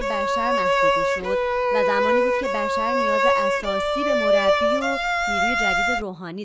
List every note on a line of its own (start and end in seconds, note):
0.00 1.20 C#5
1.24 2.43 B4
2.43 3.63 C#5
3.63 4.81 D5
4.81 6.01 F5